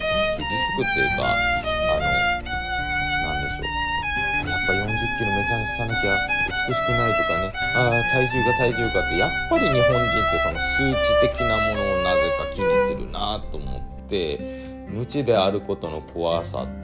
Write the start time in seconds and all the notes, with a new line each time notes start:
0.00 D#5
0.40 A#5
0.80 G5
1.22 F5
1.63 D#5
2.00 F5
2.45 F#5
3.62 A#5
4.02 G#5
4.46 F#5
4.87 G#5
5.89 F#5
6.28 G#5
6.50 F#5
6.69 E5
7.54 F#5
7.91 G#5
8.30 A5
8.71 F#5
9.55 E5
9.73 D5
9.92 E5
10.55 F#5
10.92 D5
11.37 E5
11.74 C#5
12.57 B4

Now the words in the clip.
傷つくっていうかあのなんでしょう。やっぱ40キロ目指さなきゃ 美しくないとかね。あ体重が体重がって。やっぱり日本人ってその数値的なものをなぜか気にするなと思って無知であることの怖さ